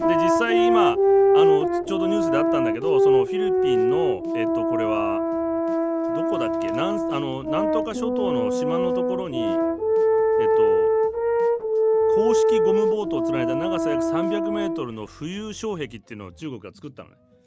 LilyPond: \new Staff \with { instrumentName = "horn" } { \time 4/4 \tempo 4 = 129 e'4 f'4 g'4. f'8 | e'2 g'4 fis'4~ | fis'4 e'2.~ | e'1 |
dis'4 b2. | e'4 a'2. | ais'4 a'2. | e'1 | }